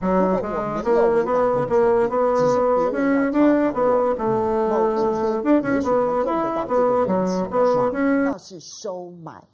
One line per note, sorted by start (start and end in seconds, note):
0.01 0.41 F#3
0.41 0.83 G#3
0.84 1.25 A#3
1.25 1.66 B3
1.69 2.09 A#3
2.09 2.91 B3
2.91 3.32 C#4
3.32 3.73 D4
3.73 4.15 B3
4.18 5.43 A3
5.43 5.62 D4
5.62 5.82 C#4
5.83 6.25 B3
6.25 6.67 E4
6.67 7.06 B3
7.06 7.48 F#3
7.50 7.91 B3
7.91 8.33 C#4